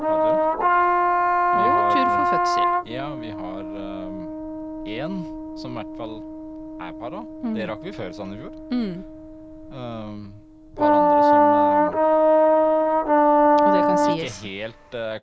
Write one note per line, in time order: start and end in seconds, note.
0.00 0.57 D#4
0.61 2.83 F4
2.83 10.75 D#4
10.78 11.91 D4
11.92 13.05 D#4
13.05 14.18 D4